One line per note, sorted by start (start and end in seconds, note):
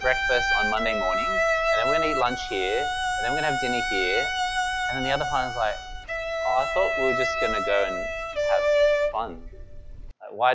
0.00 0.76 G5
0.76 2.25 E5
2.25 6.04 F#5
6.08 8.35 E5
8.35 9.11 D5